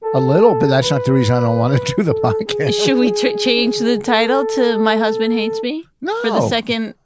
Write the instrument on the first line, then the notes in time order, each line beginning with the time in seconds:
horn
0.01 A4
0.80 B4
2.06 A4
2.46 G#4
4.05 A4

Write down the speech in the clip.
a little? But that's not the reason I don't want to do the podcast. Should we tr- change the title to "My Husband Hates Me" no, for the second